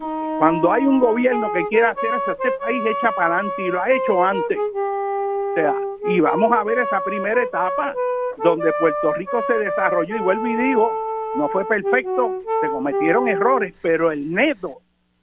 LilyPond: \new Staff \with { instrumentName = "saxophone" } { \time 4/4 \tempo 4 = 140 dis'2. gis'4 | ais'8 cis''4 c''8 cis''2~ | cis''4 c''4 ais'8 gis'8 g'4~ | g'2 gis'8 ais'4 cis''8~ |
cis''4 b'8 cis''4 b'4 a'8 | d''4. cis''4 d''4 a'8~ | a'2.~ a'8 g'8 | fis'4 a'4 g'2 | }